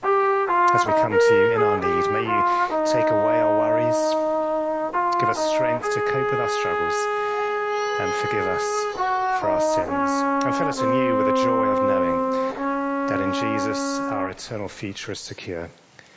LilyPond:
\new Staff \with { instrumentName = "trombone" } { \time 4/4 \tempo 4 = 134 g'4 f'4 dis'8 ais'4 gis'8 | g'4 f'4 dis'2~ | dis'2. f'4 | dis'4 gis'2.~ |
gis'1 | fis'4 dis'4 cis'2 | c'1 | cis'1 | }